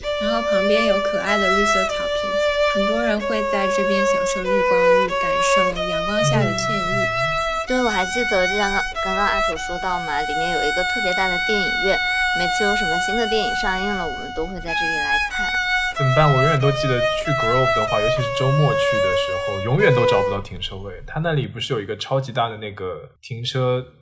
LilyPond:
\new Staff \with { instrumentName = "violin" } { \time 4/4 \tempo 4 = 94 d''2 e''4 d''4~ | d''4 cis''2 b'4 | cis''4 dis''4 e''2 | fis''2 e''4 fis''4~ |
fis''1~ | fis''2. gis''4 | fis''4 e''4 dis''4 e''4 | dis''8 cis''2~ cis''8 b'4 | }